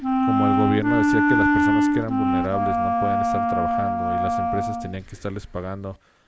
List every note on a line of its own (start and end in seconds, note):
0.00 0.80 C4
0.80 2.04 D4
2.05 2.46 C4
2.49 4.96 A#3